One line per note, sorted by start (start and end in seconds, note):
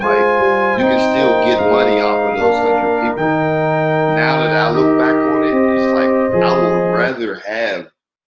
0.00 0.39 G#3
0.00 0.80 F4
0.00 2.36 C5
0.00 0.79 G#5
0.39 0.78 G3
0.79 1.19 C4
0.79 2.38 D#4
0.79 1.58 G5
1.19 1.58 A#3
1.58 2.38 G#3
1.58 3.16 F5
2.36 3.16 A#3
2.36 3.17 D4
2.36 5.51 A#4
3.16 4.74 D#3
3.16 4.73 D#4
3.16 4.73 G5
4.73 5.51 D#4
4.73 6.30 G4
4.73 7.09 D#5
5.51 6.30 C4
5.51 7.09 C5
6.32 7.09 F3
6.32 7.09 G#4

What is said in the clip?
Like you can still get money off of those hundred people. Now that I look back on it, it's like I would rather have